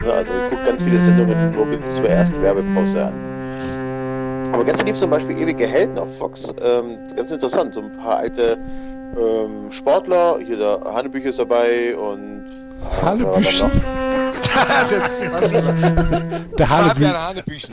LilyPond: \new Staff \with { instrumentName = "cello" } { \time 4/4 \tempo 4 = 117 a8 b8 c'8 f4 e8 d8 c8 | f8 d8 g4 c2~ | c1~ | c4~ c16 c'2~ c'8.~ |
c'1~ | c'1~ | c'2 cis'4 c'4 | b2 e2 | }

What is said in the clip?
Ne? Also ich gucke ganz viele Sendungen nur bis zur ersten Werbepause an. Aber ganz lieb zum Beispiel Ewige Helden auf Fox. Ähm, ganz interessant. So ein paar alte ähm, Sportler. Hier der Hanebücher ist dabei und äh, Hanebüchen? das Der Hanebüchen.